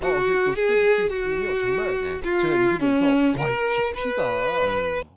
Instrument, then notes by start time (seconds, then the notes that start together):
violin
0.02 F#4
0.55 G#4
1.09 F#4
2.24 F4
2.80 C#4
3.37 A#4
3.94 B4